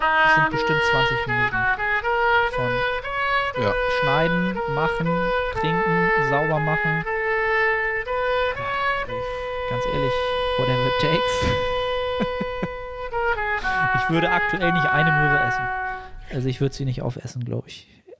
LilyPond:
\new Staff \with { instrumentName = "oboe" } { \time 4/4 \tempo 4 = 119 dis'4 ais'4. gis'8 fis'8 gis'8 | ais'4 b'4 cis''4 b'4~ | b'4 ais'4 b'4 a'4~ | a'4 gis'4 a'2 |
b'4 cis''4 b'2~ | b'1~ | b'2 ais'8 gis'8 fis'4 | gis'4 fis'2. | }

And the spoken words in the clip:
sind bestimmt 20 Minuten von ja. Schneiden, machen, trinken, sauber machen. Aber ey, ganz ehrlich, whatever it takes. ich würde aktuell nicht eine Möhre essen. Also ich würde sie nicht aufessen, glaube ich.